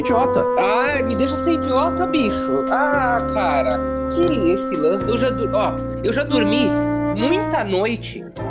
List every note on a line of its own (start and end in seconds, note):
0.00 0.90 B3
0.90 6.27 C4
6.27 7.17 D4
7.17 7.62 D#4